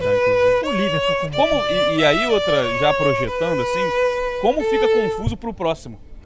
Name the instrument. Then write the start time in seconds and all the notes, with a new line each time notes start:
violin
0.00 B4
0.63 C#5
1.32 D5
1.97 E5
2.29 D5
2.61 C#5
3.26 B4
4.59 A4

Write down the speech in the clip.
já, inclusive. O Liverpool como... Como, e, e aí outra, já projetando assim, como fica confuso pro próximo?